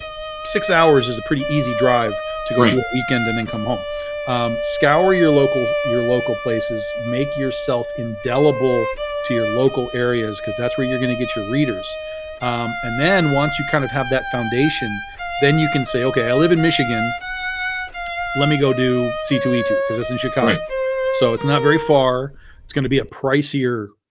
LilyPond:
\new Staff \with { instrumentName = "violin" } { \time 4/4 \tempo 4 = 87 dis''2 d''4 dis''4 | f''4 d''2.~ | d''1 | c''4 d''4 dis''2~ |
dis''2 f''2 | g''2 f''4 dis''4 | f''4 fis''4 f''4 dis''4 | cis''4 dis''4 c''4 ais'4 | }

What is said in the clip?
six hours is a pretty easy drive to go Right. do a weekend and then come home. Um, scour your local your local places, make yourself indelible to your local areas because that's where you're going to get your readers. Um, and then once you kind of have that foundation, then you can say, okay, I live in Michigan. Let me go do C2E2 because that's in Chicago. Right. So it's not very far. It's going to be a pricier